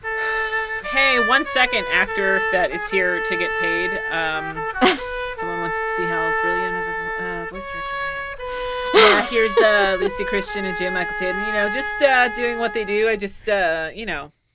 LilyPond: \new Staff \with { instrumentName = "oboe" } { \time 4/4 \tempo 4 = 145 a'2 d''4. cis''8 | b'4 a'4. gis'8 a'4~ | a'2~ a'8 g'8 a'8 fis'8 | b'4 a'2.~ |
a'2~ a'16 cis''4.~ cis''16~ | cis''16 b'2 cis''4.~ cis''16~ | cis''16 b'4 gis'2~ gis'8.~ | gis'1 | }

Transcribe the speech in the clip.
Hey, one second, actor that is here to get paid. Um, someone wants to see how brilliant of a vo- uh, voice director I am. Yeah, here's uh, Lucy Christian and J. Michael Tatum. You know, just uh, doing what they do. I just, uh, you know,